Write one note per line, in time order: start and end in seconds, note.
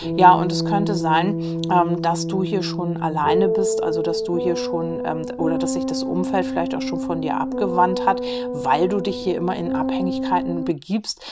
0.01 3.22 E3
3.24 4.31 A3
4.31 5.38 B3
5.38 7.50 C4
7.50 9.64 B3
9.64 10.71 C4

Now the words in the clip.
Ja, und es könnte sein, ähm, dass du hier schon alleine bist, also dass du hier schon ähm, oder dass sich das Umfeld vielleicht auch schon von dir abgewandt hat, weil du dich hier immer in Abhängigkeiten begibst.